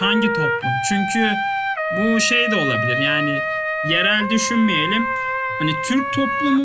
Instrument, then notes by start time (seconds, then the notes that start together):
trumpet
0.00 A#4
0.62 G5
1.76 D#5
4.18 C5
5.95 C#5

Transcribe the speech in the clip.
hangi toplum? Çünkü bu şey de olabilir. Yani yerel düşünmeyelim. Hani Türk toplumu